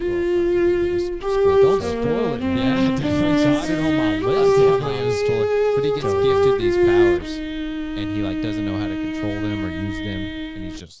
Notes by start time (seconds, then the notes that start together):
0.00 F4
1.21 G4
1.80 A#3
2.39 C4
3.02 D4
3.62 D#4
4.21 G4
4.81 G#4
6.02 G4
6.59 F4
7.21 D#4